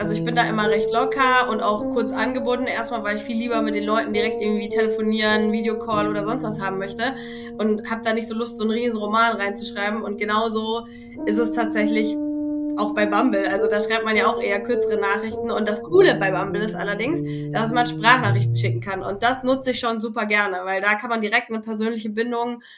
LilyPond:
\new Staff \with { instrumentName = "tuba" } { \time 4/4 \tempo 4 = 102 e4 a4 b4 c'4 | cis'2 d'4 ais4 | a4 ais4 dis4 ais4~ | ais1~ |
ais2. dis'4 | d'2 dis'4 a4 | ais4 a4 ais4 dis4 | f4 d4 dis4 ais,4 | }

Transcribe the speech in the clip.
Also ich bin da immer recht locker und auch kurz angebunden. Erstmal, weil ich viel lieber mit den Leuten direkt irgendwie telefonieren, Videocall oder sonst was haben möchte und habe da nicht so Lust, so einen riesen Roman reinzuschreiben. Und genauso ist es tatsächlich auch bei Bumble. Also da schreibt man ja auch eher kürzere Nachrichten. Und das Coole bei Bumble ist allerdings, dass man Sprachnachrichten schicken kann. Und das nutze ich schon super gerne, weil da kann man direkt eine persönliche Bindung